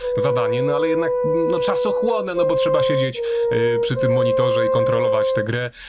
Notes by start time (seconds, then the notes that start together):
0.00 B4
2.33 C5
3.14 A#4
3.93 C5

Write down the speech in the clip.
zadanie, no ale jednak, no czasochłonne, no bo trzeba siedzieć y, przy tym monitorze i kontrolować tę grę